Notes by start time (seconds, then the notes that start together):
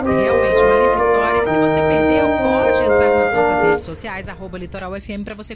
0.00 C4 G4 C5 D#5
0.29 A#3
0.50 A3 F4
0.97 A#3 A#4 D5
1.45 D#3 D#4 G5
1.91 D#4
2.16 D4
2.37 C4 C5
2.62 A#3
2.83 G#3 F5
3.31 A#3 D4 A#4
3.58 G#4